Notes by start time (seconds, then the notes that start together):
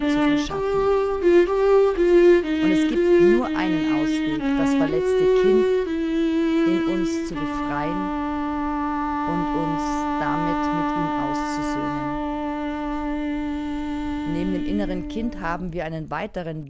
0.00 D4
0.49 G4
1.22 F4
1.46 G4
1.96 F4
2.43 D#4
2.93 F4
3.42 D#4
4.39 C#4
4.88 F#4
5.86 E4
7.33 D4